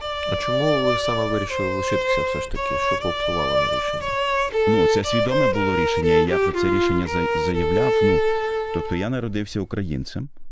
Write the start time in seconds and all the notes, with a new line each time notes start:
0.00 D5
1.48 C5
2.55 C#5
3.00 D5
4.00 C#5
4.52 A4
5.03 D5
5.29 C5
5.53 A#4
6.03 A4
6.29 G4
6.54 F4
7.06 A#4
7.53 A4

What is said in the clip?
А чому ви саме вирішили лишитися все ж таки? Що повпливало на рішення? Ну, це свідоме було рішення, і я про це рішення заявляв. Ну, тобто я народився українцем,